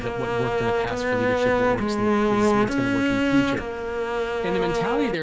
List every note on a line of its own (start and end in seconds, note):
0.00 0.88 A#3
0.88 1.77 B3
1.79 2.68 G#3
2.68 3.57 C#4
3.58 5.15 A#3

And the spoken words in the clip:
that what worked in the past for leadership, what works in the is what's going to work in the future. And the mentality there